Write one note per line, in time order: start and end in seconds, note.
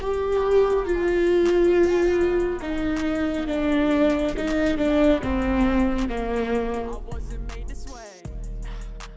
0.00 0.85 G4
0.85 2.59 F4
2.61 3.47 D#4
3.47 4.34 D4
4.37 4.77 D#4
4.77 5.21 D4
5.22 6.08 C4
6.08 6.95 A#3